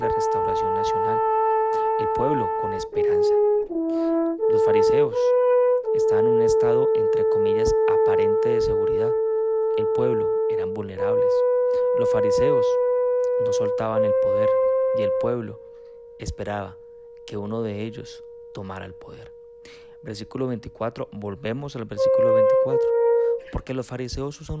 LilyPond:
\new Staff \with { instrumentName = "horn" } { \time 4/4 \tempo 4 = 82 a'1 | gis'4 e'4 a'4 b'4 | a'1~ | a'2. b'4~ |
b'2. c''4~ | c''4 ais'2.~ | ais'1~ | ais'2 c''4 ais'4 | }